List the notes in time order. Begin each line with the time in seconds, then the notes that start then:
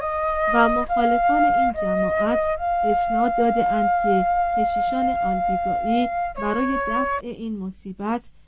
0.00 D#5
0.88 F5
1.74 D#5
2.56 F5
6.35 C#5